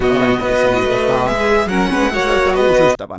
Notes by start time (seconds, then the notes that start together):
0.00 B2 B3 F#4 D#5
0.39 B3 F#4 B4
0.83 A3
1.26 G#3 G#4 E5
1.66 F#3 C#4 A#4 F#5
1.91 G#3 B4
2.10 A#3 F#4 C#5
2.54 B3 B4 D#5